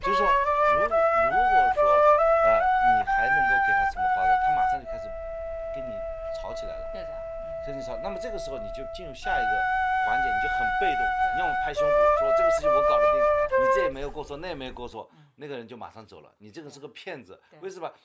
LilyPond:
\new Staff \with { instrumentName = "flute" } { \time 4/4 \tempo 4 = 138 cis''4 d''4 e''4 fis''4 | d''4 e''4 fis''4 g''4~ | g''4 fis''2 e''4~ | e''1~ |
e''1~ | e''4~ e''16 fis''2~ fis''8.~ | fis''2. d''4 | e''4 d''2 c''4 | }